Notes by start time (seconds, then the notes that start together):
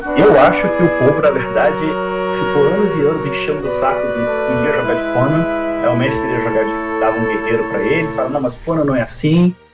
0.00 B3 D4 F#4 D5
0.60 E4 G#4
1.21 F#3 F#4 A#4 C#5
3.62 B3 B4 D5
4.25 A3
4.81 G#3 E4 E5
6.03 A3 A4 C#5